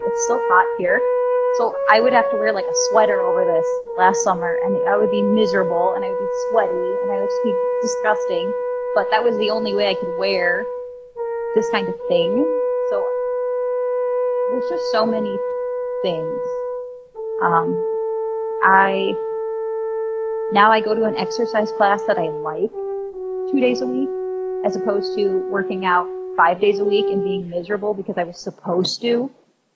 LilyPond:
\new Staff \with { instrumentName = "horn" } { \time 4/4 \tempo 4 = 70 ais'4 b'4 cis''4 b'4~ | b'8 ais'8 b'2.~ | b'1~ | b'4 ais'4 b'2~ |
b'1 | a'1~ | a'2~ a'8 g'8 fis'4~ | fis'2. g'4 | }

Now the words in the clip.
It's still hot here. So I would have to wear like a sweater over this last summer, and I would be miserable, and I would be sweaty, and I would be disgusting. But that was the only way I could wear this kind of thing. So there's just so many things. Um, I now I go to an exercise class that I like two days a week, as opposed to working out five days a week and being miserable because I was supposed to.